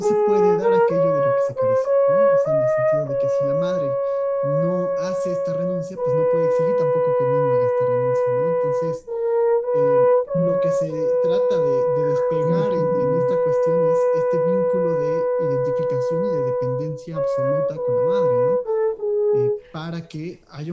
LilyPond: \new Staff \with { instrumentName = "horn" } { \time 4/4 \tempo 4 = 98 gis'4 ais'8 cis''4 c''8 cis''4 | dis''4 cis''2.~ | cis''4.~ cis''16 b'2~ b'16~ | b'2~ b'8. ais'4 b'16~ |
b'8. cis''4 b'2~ b'16~ | b'1~ | b'1 | cis''4 b'4. a'8 gis'4 | }